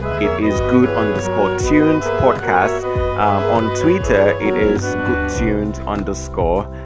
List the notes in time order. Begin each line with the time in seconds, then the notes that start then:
0.00 G#3 G#4 B4 E5
0.21 A#3 C#5
0.40 B3 F#4 D#5
0.62 B4
0.80 E3 G#4 C#5
1.21 F#3 F#4 A#4
1.61 B3 B4 D#5
1.99 A#3 G#4 E5
2.22 G#3
2.37 A#3 F#4 C#5 F#5
2.62 E5
2.80 B3 B4 D#5
3.19 G#4 E5
3.25 G#3
3.40 A#3
3.61 B3 F#4 D#5
3.80 C#5
4.00 E3 G#4
4.39 F#3 F#4 A#4
4.62 E4
4.77 B2 D4 F#4 B4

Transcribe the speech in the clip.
it is good underscore tunes podcast. Um, on Twitter, it is good tunes underscore.